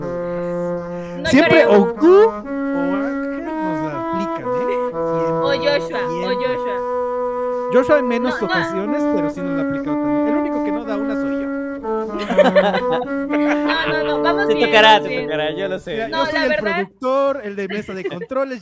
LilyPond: \new Staff \with { instrumentName = "bassoon" } { \time 4/4 \tempo 4 = 122 f2. ais4 | gis4 cis'2 dis'4 | e'4 b4 e2 | b1~ |
b4 e'4 d'4 cis'4 | d'2 cis'2 | a8 gis8 fis4 b8 cis'8 d'4 | d1 | }